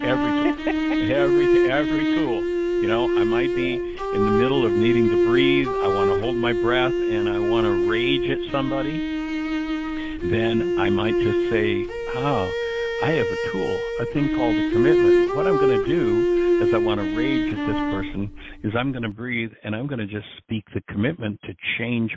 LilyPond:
\new Staff \with { instrumentName = "viola" } { \time 4/4 \tempo 4 = 106 d'4 dis'4 f'4 dis'4 | f'2. g'4 | f'2 g'4 f'4~ | f'2. dis'4~ |
dis'2 f'2~ | f'4 ais'2.~ | ais'4 dis'4 f'4 g'4 | f'2 dis'4 d'4 | }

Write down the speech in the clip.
Every tool. every every tool. You know, I might be in the middle of needing to breathe. I want to hold my breath and I want to rage at somebody. Then Mm-hmm. I might just say, oh, I have a tool, a thing called a commitment. What I'm going to do as I want to rage at this person is I'm going to breathe and I'm going to just speak the commitment to change